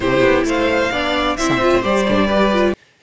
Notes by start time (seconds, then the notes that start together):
0.00 C4 E4 G4 C5
0.20 B3
0.44 A3 C5 F5
0.91 B3 D4 D5
1.36 C4 E4 C5 E5
1.61 F4
1.82 G3 G4 D5
2.08 D4
2.26 G4 B4
2.53 F4